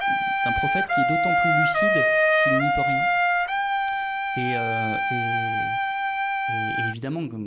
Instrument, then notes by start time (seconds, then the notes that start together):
trumpet
0.00 G5
0.89 F5
1.74 D#5
2.59 F5
3.47 G5